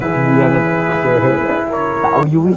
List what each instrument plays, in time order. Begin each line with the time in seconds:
0.00 tuba E3, trombone E4, horn G#4, trumpet B4
1.13 tuba E4
1.69 horn A#4, trumpet C#5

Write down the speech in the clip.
banget. Tak uyuhi